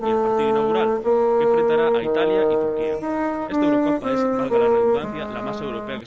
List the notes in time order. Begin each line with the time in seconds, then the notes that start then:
0.00 A3
1.03 A#3
2.01 D#3
3.00 D#4
3.50 D4
4.02 C4
4.49 A#3
5.02 G#3